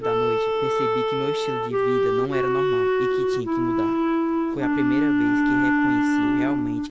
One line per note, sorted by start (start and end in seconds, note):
0.00 1.70 A4
1.70 2.28 G4
2.28 3.43 F#4
3.43 4.57 E4
4.57 6.88 D4